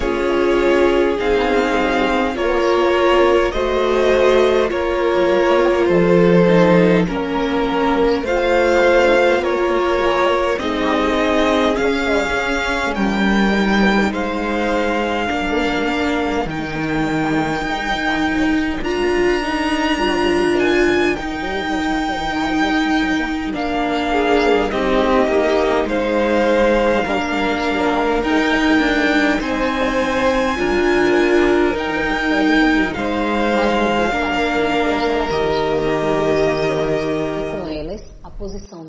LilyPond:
<<
  \new Staff \with { instrumentName = "violin" } { \time 4/4 \tempo 4 = 51 cis''4 f''4 cis''4 dis''4 | cis''4 c''4 ais'4 f''4 | cis''4 dis''4 f''4 g''4 | f''2 g''2 |
ais''4. gis''8 g''2 | f''4 dis''4 f''2 | g''4 gis''2 g''4 | f''2 dis''2 | }
  \new Staff \with { instrumentName = "violin" } { \time 4/4 gis'2 ais'4 c''4 | ais'4 a'4 ais'4 c''4 | ais'4 gis'2 ais'4 | c''4 ais'2.~ |
ais'1~ | ais'8 gis'8 g'4 c''4 ais'4~ | ais'4 c''4 ais'2 | c''4 ais'2. | }
  \new Staff \with { instrumentName = "viola" } { \time 4/4 f'4 dis'4 f'4 fis'4 | f'4. dis'8 cis'4 f'4~ | f'4 dis'4 cis'4. dis'8~ | dis'4 d'4 dis'2 |
f'8 dis'8 f'4 dis'2 | d'4 dis'2 d'4 | dis'2 f'4 dis'4~ | dis'4 d'4 g'2 | }
  \new Staff \with { instrumentName = "cello" } { \time 4/4 cis'4 c'4 ais4 a4 | ais4 f4 ais4 a4 | ais4 c'4 cis'4 g4 | gis4 ais4 dis4 dis'4 |
d'2 dis'2 | ais4 c'8 ais8 gis4 ais4 | dis'8 d'8 c'4 d'4 dis'4 | gis4 ais4 dis2 | }
>>